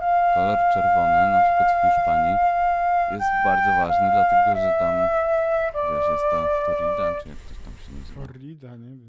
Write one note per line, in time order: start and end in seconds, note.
0.00 3.18 F5
3.18 3.85 G5
3.88 4.54 F5
4.54 5.72 E5
5.73 7.25 D5